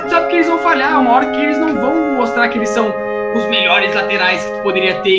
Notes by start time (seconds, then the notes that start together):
0.00 C#4 G#4 C#5 F5
0.87 C4 D#5 F#5
1.71 C#4 C#5 F5
2.55 G#3 C5 D#5
4.67 F#4